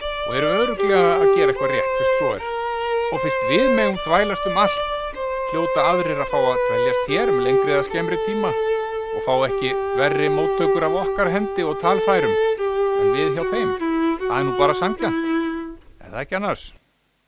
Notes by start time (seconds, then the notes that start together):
0.00 D5
0.77 G4
1.55 C5
2.38 A#4
3.14 C5
3.95 D5
5.15 C5
6.29 B4
7.07 G4
7.89 A4
9.46 G4
11.82 A4
12.57 G4
13.40 F#4
13.80 E4
14.19 F#4
14.97 E4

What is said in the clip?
og eru öruglega að gera eitthvað rétt fyrst svo er. Og fyrst við megum þvælast um allt, hljóta aðrir að fá að dveljast hér með lengri eða skemmri tíma og fá ekki verri móttökur af okkar hendi og talfærum en við hjá þeim. Það er nú bara sangjant. Er það ekki annars?